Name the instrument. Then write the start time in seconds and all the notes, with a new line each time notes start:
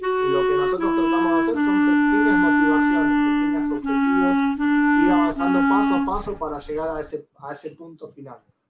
clarinet
0.00 F#4
0.77 E4
1.53 D4
3.81 C#4
4.56 D4
5.35 C#4